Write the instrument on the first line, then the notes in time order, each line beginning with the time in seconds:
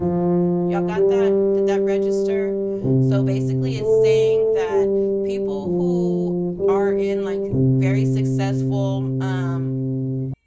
tuba
0.00 F3
0.94 G3
2.83 C3
3.78 A3
4.69 G3
5.63 F3
6.58 G3
7.52 C3